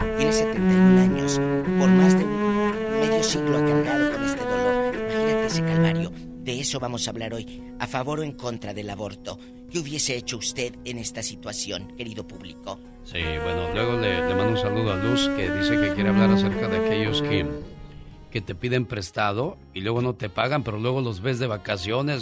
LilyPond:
\new Staff \with { instrumentName = "cello" } { \time 4/4 \tempo 4 = 109 a4 fis4 cis4 fis4 | gis4 a4 d4 d'8 cis'8 | b4 a4 e4 b4~ | b1~ |
b1~ | b1 | ais4 b2 cis'4 | d'4 g4 a4 d4 | }